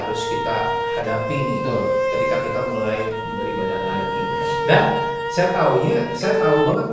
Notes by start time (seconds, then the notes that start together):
0.00 A#4
1.04 C5
3.10 A#4
6.22 A4